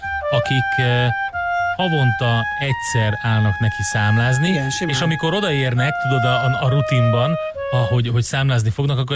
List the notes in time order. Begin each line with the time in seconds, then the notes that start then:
0.00 G5
0.21 D5
0.43 G5
0.87 G#5
1.07 G5
1.32 F5
1.77 G5
2.20 G#5
2.67 A#5
3.08 G#5
5.75 F5
6.64 D#5
7.54 C#5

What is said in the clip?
akik eh, havonta egyszer állnak neki számlázni, Igen, simán. és amikor odaérnek, tudod, a, a rutinban, ahogy hogy számlázni fognak, akkor